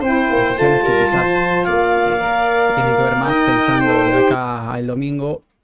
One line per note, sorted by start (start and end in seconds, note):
0.00 0.27 C4
0.00 0.55 E4
0.00 0.81 C5
0.00 0.57 G5
0.30 0.57 A#3
0.55 0.82 A3
0.55 2.17 F4
0.55 1.63 A5
0.82 1.09 G3
0.82 1.11 A#4
1.12 1.66 F3
1.12 1.65 C5
1.63 3.26 A#3
1.63 3.27 D5
1.63 3.23 F5
2.19 3.81 A#4
3.23 4.34 D#4
3.23 3.80 D#5
3.23 4.31 G5
3.80 4.10 A4
3.80 4.34 C5
4.10 4.35 G4